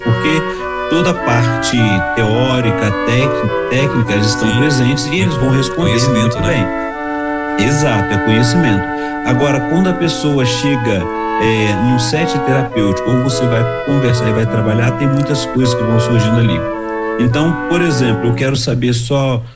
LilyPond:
<<
  \new Staff \with { instrumentName = "flute" } { \time 4/4 \tempo 4 = 104 cis''4 d''4 e''4 fis''4 | e''4 d''4 cis''4 b'4~ | b'4 cis''4 d''4 e''4 | fis''1~ |
fis''2 gis''4 a''4 | gis''4 fis''4 dis''4 e''4 | dis''4 e''2 d''4 | e''8 d''8 cis''4 b'4 a'4 | }
  \new Staff \with { instrumentName = "oboe" } { \time 4/4 ais'4 b'4 a'8 g'8 fis'4 | b'8 cis''4 b'4 ais'8 fis'4~ | fis'4 ais'4 b'4 a'4~ | a'1~ |
a'2 b'4 cis''4 | b'4 cis''4 b'2~ | b'2~ b'8 a'8 b'4~ | b'4 a'4 fis'2 | }
  \new Staff \with { instrumentName = "clarinet" } { \time 4/4 fis'2 e'4 d'4~ | d'8 cis'8 d'8 fis'8 g'8 fis'16 e'16 d'4~ | d'4 fis'2 e'4 | d'1~ |
d'2. e'4~ | e'8 dis'8 cis'4 fis'4 gis'4 | fis'4 e'2 fis'4 | e'2 d'4 cis'4 | }
  \new Staff \with { instrumentName = "bassoon" } { \time 4/4 fis4 b4 cis'4 d'4 | gis8 ais8 b8 d8 e8 fis8 b,4~ | b,4 fis4 b4 cis'4 | d'2 d2 |
d'4 c'4 b4 a4 | gis4 ais4 b4 e4 | b8 a8 g4 c'4 b8 a8 | gis4 a4 b4 fis4 | }
>>